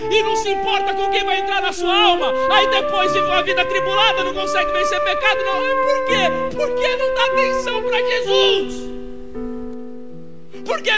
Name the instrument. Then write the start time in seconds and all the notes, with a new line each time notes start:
flute
0.00 A4
0.44 G4
1.75 F4
2.19 C5
2.80 D5
3.47 C5
4.34 D5
5.20 C5
6.54 B4
6.98 C5
7.62 B4
7.72 A4
7.81 B4
8.24 G4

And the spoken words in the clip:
e não se importa com quem vai entrar na sua alma. Aí depois vive uma vida tribulada, não consegue vencer pecado. Não, por quê? Porque não dá atenção para Jesus. Porque